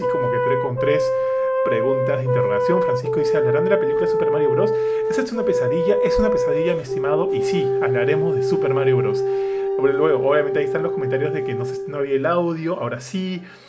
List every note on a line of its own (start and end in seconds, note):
0.00 0.73 B4
0.76 2.25 C5
2.25 3.01 B4
3.03 5.31 A4
5.33 6.85 B4
6.86 12.16 G4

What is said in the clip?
Y como que tres con tres preguntas de interrogación. Francisco dice, ¿hablarán de la película Super Mario Bros? ¿Esa es una pesadilla? Es una pesadilla, mi estimado, y sí, hablaremos de Super Mario Bros. Luego, obviamente ahí están los comentarios de que no, no había el audio, ahora sí.